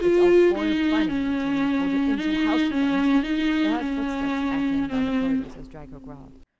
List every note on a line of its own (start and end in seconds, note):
0.00 0.55 F4
0.55 1.08 D#4
1.08 2.17 C#4
2.17 2.70 D#4
2.70 3.23 C#4
3.23 3.77 D#4
3.79 4.88 C#4
4.88 5.43 C4